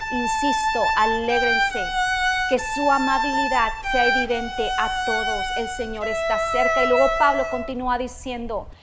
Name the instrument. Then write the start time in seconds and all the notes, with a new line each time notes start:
violin
0.00 A5
1.29 G5
1.70 F#5
2.57 A5
3.83 G5
4.29 F#5
6.00 E5